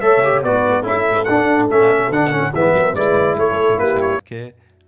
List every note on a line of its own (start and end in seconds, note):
0.00 0.42 A3
0.00 0.22 A4
0.00 0.42 C#5
0.00 0.42 E5
0.23 0.44 G4
0.42 0.83 B3
0.42 0.83 F#4
0.42 0.83 B4
0.42 0.85 D5
0.83 1.25 C#4
0.83 1.25 E4
0.83 2.51 A4
0.83 1.24 E5
1.24 1.70 D4
1.24 1.66 F#5
1.70 2.09 A3
1.70 2.12 C#4
1.70 2.11 E5
2.09 2.51 D3
2.09 2.30 D4
2.09 2.53 F#5
2.30 2.51 C#4
2.52 2.73 E3
2.52 2.96 B3
2.52 2.73 G#4
2.52 2.95 E5
2.73 2.94 F#3
2.73 2.94 A#4
2.94 3.37 G#3
2.94 4.19 E4
2.94 3.36 B4
2.94 3.37 D5
3.37 3.77 A3
3.37 3.79 A4
3.37 3.79 C#5
3.77 4.19 A#3
3.77 4.19 G4
3.77 4.00 B4
4.01 4.19 C#5